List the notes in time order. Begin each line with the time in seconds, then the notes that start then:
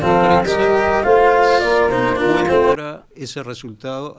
0.00 F3 C4 A4 F5
0.43 G3 G4 A#4 D#5
1.03 A3 F4 C5 F5
1.59 A#3 A#4 D5
1.89 D#4 C5
2.15 D4 F4 A#4
2.48 A3 C4 C5